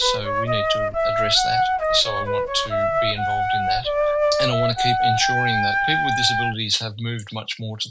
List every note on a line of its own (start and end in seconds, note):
0.00 0.22 B4
0.23 0.46 C#5
0.46 0.91 D#5
0.92 1.34 E5
1.34 1.79 F#5
1.79 2.01 D#5
2.03 2.25 C#5
2.25 2.46 B4
2.46 2.69 C#5
2.69 3.14 E5
3.15 3.82 F#5
3.84 4.50 D5
4.50 4.72 E5
4.74 5.19 F#5
5.19 6.54 G5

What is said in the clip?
So we need to address that. So I want to be involved in that. And I want to keep ensuring that people with disabilities have moved much more to